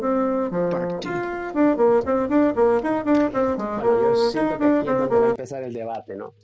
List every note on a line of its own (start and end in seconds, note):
0.00 0.50 C4
0.50 1.01 F3
1.04 1.54 F4
1.54 1.76 D4
1.76 2.02 A#3
2.05 2.28 C4
2.28 2.54 D4
2.55 2.81 A#3
2.82 3.05 D#4
3.05 3.30 D4
3.33 3.57 C4
3.57 3.81 G#3
3.81 4.32 A#3
4.34 4.59 D#4
4.59 4.84 D4
4.86 5.09 C4
5.09 5.34 A#3